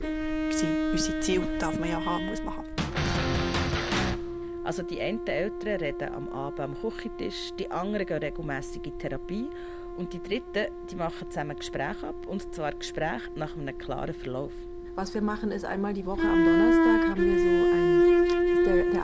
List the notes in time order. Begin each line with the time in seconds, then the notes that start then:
0.02 D#4
2.86 F4
16.18 E4
17.17 F4